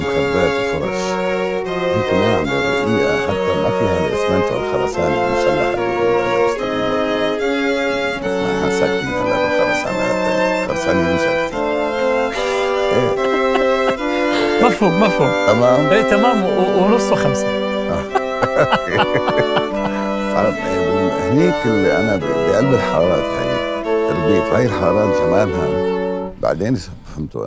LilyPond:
<<
  \new Staff \with { instrumentName = "violin" } { \time 4/4 \tempo 4 = 73 f''4 cis''4 dis''4 f''8 fis''8 | dis''2 f''4 cis''4 | dis''4 f''4 fis''4~ fis''16 g''8. | a''4 g''4 f''2 |
e''4 f''4 g''8 f''8 e''4 | d''2 e''4 d''4 | e''2 fis''4 e''4 | d''4 cis''4 b'4 a'4 | }
  \new Staff \with { instrumentName = "violin" } { \time 4/4 cis''4 ais'4 c''4 cis''4~ | cis''4 c''8 ais'8 c''4 ais'4 | gis'2 a'4 b'4 | c''4 b'4 c''4 d''4 |
c''4 b'8 a'8 g'2~ | g'2. fis'4 | b'4 a'2 gis'8 ais'8 | b'4 a'4 fis'2 | }
  \new Staff \with { instrumentName = "horn" } { \time 4/4 gis'4 fis'2 gis'4 | ais'4 gis'8 fis'8 f'2 | dis'4 cis'2 d'4 | dis'4 e'4 d'8 c'8 g'4~ |
g'4 f'4 d'4 c'4 | b2 c'4 d'4~ | d'4 cis'4 d'8 cis'8 b4 | e'2 d'4 cis'4 | }
  \new Staff \with { instrumentName = "bassoon" } { \time 4/4 cis4 fis4 f8 dis8 cis4 | fis4 gis4 a4 ais4 | c'4 cis'4 fis4 b4 | fis4 e4 a4 b4 |
c'4 d'4 b4 c'4 | g2 c'4 b8 a8 | g4 a4 d4 e8 fis8 | gis4 a4 b4 fis4 | }
>>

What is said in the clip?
مخدات وفرش. هيك ناعمة رقيقة حتى ما فيها الاسمنت والخرسانة المسلحة اللي بيقولوا لها هلا بيستخدموها بال... مثل ما إحنا ساكنين هلأ بالخرسانات هي. خرسانين وساكتين. إيه. مفهوم مفهوم. تمام؟ إيه تمام. و- ونص وخمسة. طيب، إيه، هنيك اللي أنا بقلب الحارات هي ربيت. وهي الحارات جمالها بعدين فهمته